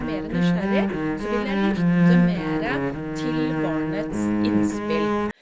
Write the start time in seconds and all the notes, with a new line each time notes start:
0.00 D#3
0.32 F3
0.59 G3
0.93 D#3
1.20 G#3
1.46 G3
1.76 F3
2.36 D#3
2.67 C#3
2.93 D#3
4.12 G#2
4.72 G#3